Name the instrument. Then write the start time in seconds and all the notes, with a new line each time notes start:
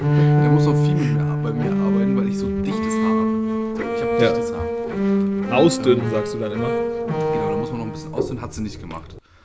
double bass
0.00 D3
1.62 G3
2.70 A3
3.82 A#3
4.91 G3
5.44 C4
6.01 G#3
6.56 A#3
7.09 D#3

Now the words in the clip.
da muss man viel mit mir, bei mir arbeiten, weil ich so dichtes Haar habe. Ich habe Ja. dichtes Haar. Und, Ausdünnen, ähm, sagst du dann immer. Genau, da muss man noch ein bisschen ausdünnen, hat sie nicht gemacht.